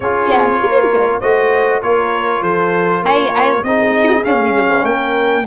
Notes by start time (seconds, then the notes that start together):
0.00 C#4 F4 G#4 C#5
0.31 C4
0.60 A#3 A#4
1.20 A3 F#4 C5 D#5
1.82 A#3 F4 A#4 C#5
2.41 F3 A4 C5
3.01 A#3 A#4 C#5
3.63 C4 D#4 G#4 D#5
4.24 C#4 F5
4.84 A#3 A#4 G5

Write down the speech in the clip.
Yeah, she did good. Yeah. I I she was believable. Mm-hmm.